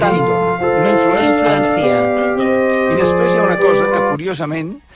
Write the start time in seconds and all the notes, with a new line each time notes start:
0.00 F3 F4 A4 F5
0.58 F4 A4 C5
0.87 E4
1.19 D4 D5
1.81 B3 G4
2.35 C4 C5 D#5
2.98 F3 G#4 D5
3.56 G3 G4 B4
3.90 F4